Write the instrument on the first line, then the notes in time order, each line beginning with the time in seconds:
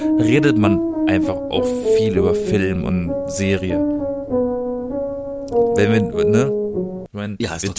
tuba
0.00 D#4
0.62 E4
0.92 D#4
1.22 C#4
1.55 B3
1.83 A3
2.15 G#3
2.45 F#3
3.06 C#4
3.69 D4
3.98 C#4
4.30 B3
4.89 C#4
5.51 A#3
6.12 G#3
6.75 F#3